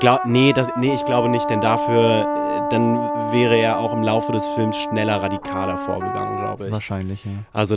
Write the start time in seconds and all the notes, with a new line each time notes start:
0.00 F#4
0.29 E4
0.85 D4
5.44 C#4
5.99 F#4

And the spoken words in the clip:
glaube, nee, das, nee, ich glaube nicht, denn dafür, äh, dann wäre er auch im Laufe des Films schneller radikaler vorgegangen, glaube ich. Wahrscheinlich, ja. Also